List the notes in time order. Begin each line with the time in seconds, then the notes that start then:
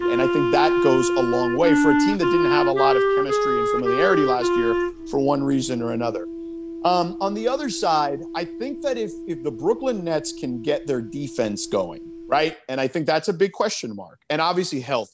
0.00 F4
1.61 D4
2.20 F4
2.74 G4
3.27 G#4
3.83 G4
4.39 F4
4.91 E4